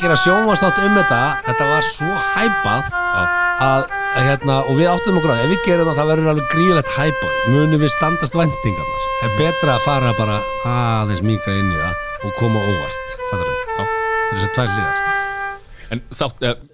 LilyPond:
\new Staff \with { instrumentName = "oboe" } { \time 4/4 \tempo 4 = 123 fis'4 g'2 a'4 | g'2 f'2 | g'4 ais'2.~ | ais'4 d''4 c''2 |
d''4 c''2.~ | c''2. d''4~ | d''4 c''2 b'4 | a'2 g'2 | }